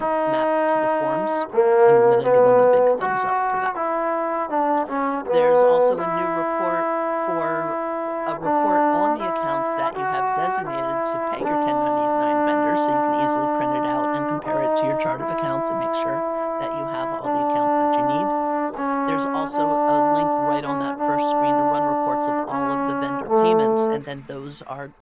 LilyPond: \new Staff \with { instrumentName = "trombone" } { \time 4/4 \tempo 4 = 80 dis'2 ais4 b4 | fis'4 e'4 d'8 cis'8 b4 | e'2.~ e'16 d'8.~ | d'16 e'4 fis'4 e'4 d'8.~ |
d'2.~ d'16 dis'8.~ | dis'16 e'2~ e'8. d'4~ | d'4 cis'4 d'4. cis'8 | d'2 cis'4 a4 | }